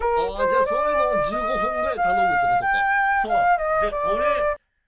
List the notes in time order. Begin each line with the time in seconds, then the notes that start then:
0.00 A#4
0.37 C5
0.65 D5
1.30 D#5
1.96 F5
2.61 G5
3.28 F5
3.57 D#5
3.91 D5